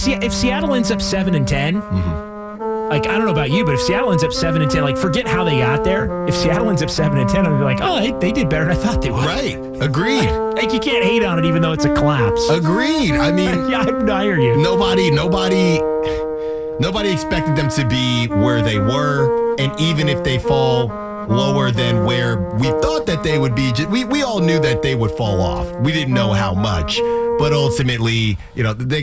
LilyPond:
\new Staff \with { instrumentName = "bassoon" } { \time 4/4 \tempo 4 = 69 g2 gis4 a4 | b4 c'4 a4 f4 | g4 c2~ c8 a8~ | a8 ais8 c'8 d'8 ais8 dis'8 d'8 c'8~ |
c'8 ais4 dis2 dis'8~ | dis'4 d'8 c'8 ais8 gis8 f8 ais8 | gis8 g8 f4 dis8 gis16 dis16 gis4 | dis4 f4 g8 gis8 ais4 | }